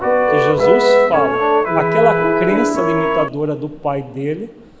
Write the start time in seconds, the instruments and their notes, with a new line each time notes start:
0.00 tuba B3, trombone F#4, horn B4, trumpet D5
0.27 tuba A3
0.56 tuba G#3, trombone B3, trumpet E5
1.11 tuba A3, trombone C#4, horn A4, trumpet C#5
1.39 trombone D4
1.64 tuba E3, trombone E4, horn G#4, trumpet B4
2.20 tuba E4
2.47 tuba D4
2.74 tuba C#4, horn A#4, trumpet C#5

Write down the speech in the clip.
que Jesus fala, aquela crença limitadora do pai dele,